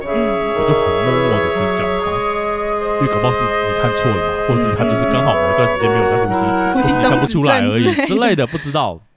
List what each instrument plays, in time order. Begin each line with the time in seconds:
0.00 bassoon C#3, clarinet G#4, oboe C#5, flute E5
0.53 bassoon D#3
1.02 bassoon E3
1.53 bassoon F#3
2.01 bassoon G#3, flute D#5
2.80 oboe C5
4.76 bassoon C#4, oboe C#5, flute E5
5.30 bassoon B3
5.75 bassoon A#3, clarinet F#4, flute F#5
6.28 bassoon F#3, clarinet E4, oboe A#4
6.75 bassoon G#3, clarinet D#4, oboe B4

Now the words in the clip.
嗯，我就很默默的，就是叫他，因为搞不好是你看错了嘛，或者是他就是刚好某一段时间没有在呼吸，或是你看不出来而已之类的，不知道。